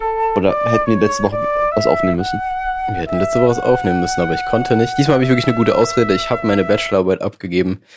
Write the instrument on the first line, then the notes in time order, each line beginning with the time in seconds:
flute
0.00 A4
0.47 D5
0.85 C#5
1.31 D5
1.71 E5
2.17 F#5
3.05 E5
3.48 F#5
5.21 E5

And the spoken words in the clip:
Oder hätten wir letzte Woche was aufnehmen müssen? Wir hätten letzte Woche was aufnehmen müssen, aber ich konnte nicht. Diesmal habe ich wirklich eine gute Ausrede. Ich habe meine Bachelorarbeit abgegeben.